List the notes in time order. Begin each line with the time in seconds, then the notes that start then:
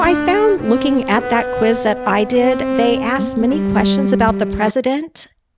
0.00 D4
0.59 C4
1.18 B3
2.35 C4
3.50 G3